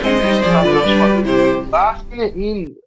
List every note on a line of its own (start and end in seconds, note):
0.00 0.21 G#3
0.00 0.21 C4
0.00 0.63 C5
0.00 0.41 D#5
0.21 0.42 G3
0.21 0.41 D#4
0.41 0.63 F3
0.41 0.60 G#4
0.41 1.23 D5
0.60 0.84 D3
0.60 0.81 F4
0.60 0.73 B4
0.73 0.82 A4
0.82 1.24 G3
0.82 1.06 D4
0.82 1.23 B4
1.06 1.15 G4
1.15 1.23 F4
1.23 1.65 C3
1.23 1.64 E4
1.23 1.67 G4
1.23 1.66 C5